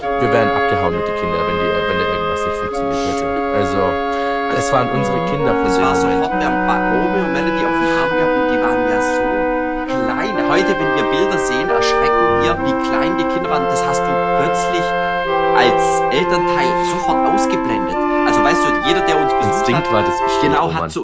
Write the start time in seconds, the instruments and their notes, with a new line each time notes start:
0.00 bassoon C#3, clarinet G#4, oboe C#5, flute F5
0.90 bassoon G#3, oboe C5, flute D#5
2.69 bassoon C#4, oboe C#5, flute F5
4.93 bassoon B3
5.37 bassoon A#3, clarinet C#4, flute F#5
6.28 bassoon F#3, clarinet D#4, oboe B4
7.18 clarinet E4, flute G#5
7.66 bassoon E3
8.06 bassoon B3, clarinet D#4, flute F#5
9.85 bassoon C4, oboe C5, flute G5
10.31 bassoon D4, clarinet F4
10.77 bassoon D#4, clarinet G4
11.67 bassoon A#3, oboe D5
12.11 clarinet F4
12.54 bassoon C4, clarinet E4, oboe C5
13.41 bassoon F3, clarinet A4, flute F5
15.24 bassoon E3, clarinet G4, flute G5
16.13 bassoon F3, clarinet F4, flute A5
17.01 bassoon C4, clarinet E4, flute G5
17.48 flute A5
17.91 bassoon D4, clarinet F4, oboe D5
18.81 bassoon E4, clarinet G4, flute G5
19.27 oboe C5
19.71 clarinet F4, bassoon F4, flute A5
20.18 bassoon E4, clarinet G4